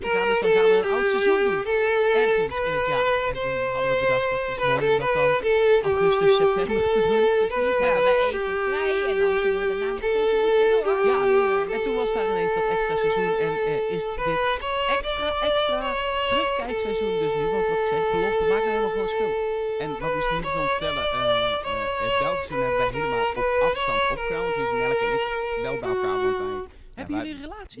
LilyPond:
\new Staff \with { instrumentName = "violin" } { \time 4/4 \tempo 4 = 72 ais'8 a'8 g'4 a'4 b'4 | c''4. b'16 a'16 b'8 a'8 g'4 | a'4 b'4 g'2 | a'4 g'4 a'2~ |
a'4 b'8 cis''8 d''4 cis''4 | a'1 | b'8 cis''8 d''4 cis''4 b'8 ais'8 | b'8 cis''8 ais'2 fis'4 | }